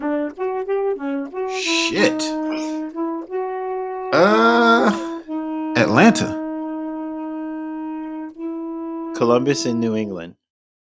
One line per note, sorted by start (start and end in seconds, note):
0.00 0.31 D4
0.36 0.64 F#4
0.64 0.95 G4
0.95 1.28 C#4
1.31 1.62 F#4
1.62 1.94 E4
1.94 2.91 D#4
2.91 3.24 E4
3.26 4.23 F#4
4.23 5.21 E4
5.23 8.31 D#4
8.31 10.26 E4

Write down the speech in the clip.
Shit. Uh Atlanta. Columbus and New England.